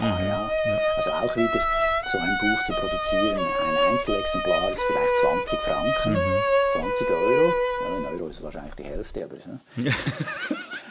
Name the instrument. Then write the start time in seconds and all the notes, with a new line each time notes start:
violin
0.00 D#5
1.36 E5
2.02 F#5
2.70 D#5
3.37 C#5
4.06 D#5
4.77 B4
5.47 D#5
6.14 C#5
6.82 B4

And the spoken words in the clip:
Mhm, ja. ja. Also auch wieder so ein Buch zu produzieren, ein Einzelexemplar ist vielleicht 20 Franken, mhm. 20 Euro. Ja, ein Euro ist wahrscheinlich die Hälfte, aber ja.